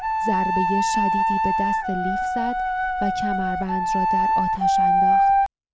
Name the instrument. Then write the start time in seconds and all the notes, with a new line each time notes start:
flute
0.00 A5
1.81 F#5
3.66 A5
4.58 G5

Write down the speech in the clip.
ضربه شدیدی به دست لیف زد و کمربند را در آتش انداخت.